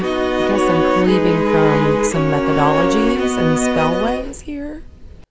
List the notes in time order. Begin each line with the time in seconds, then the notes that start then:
0.00 B3 D#4 F#4 D#5
0.54 C#5
1.05 G#3 G#4 B4
2.10 A#3 C#4 F#4 C#5
3.17 B3 D#5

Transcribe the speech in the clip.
I guess I'm cleaving from some methodologies and spellways here.